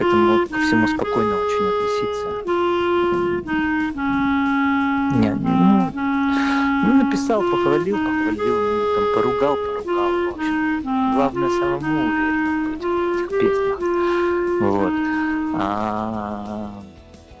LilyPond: \new Staff \with { instrumentName = "clarinet" } { \time 4/4 \tempo 4 = 122 f'4 dis'4 gis'2~ | gis'4 f'2 dis'4 | cis'2. c'4 | cis'2. f'4 |
dis'4 gis'2. | f'4 dis'4 c'4 f'4 | dis'2 f'4 g'4 | f'2 dis'2 | }